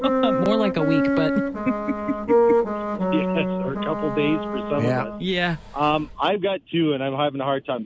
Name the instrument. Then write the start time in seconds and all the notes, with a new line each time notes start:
bassoon
0.00 C4
0.77 C#4
1.54 G#3
2.27 A#3
2.63 G#3
2.98 F#3
3.74 G#3